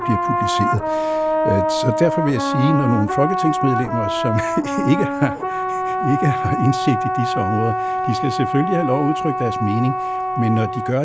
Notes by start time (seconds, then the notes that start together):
0.00 F4
0.78 D#4
2.32 C#4
3.07 F#4
3.86 E4
4.62 C#4
5.41 F#4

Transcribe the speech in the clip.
bliver publiceret. Øh, så derfor vil jeg sige, når nogle folketingsmedlemmer, som ikke har, ikke har indsigt i disse områder, de skal selvfølgelig have lov at udtrykke deres mening, men når de gør